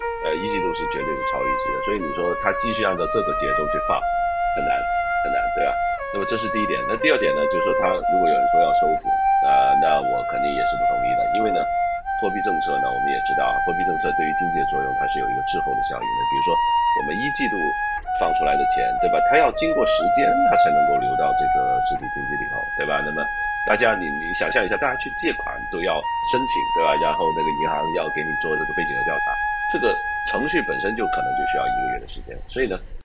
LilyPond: \new Staff \with { instrumentName = "flute" } { \time 4/4 \tempo 4 = 60 ais'4 c''4 cis''4 dis''4 | f''2 cis''4 c''4 | f''4 g''4 f''2 | g''1 |
ais''4 gis''4 fis''4 f''8 dis''8 | f''4 fis''4 gis''2~ | gis''2 ais''2 | gis''2. fis''4 | }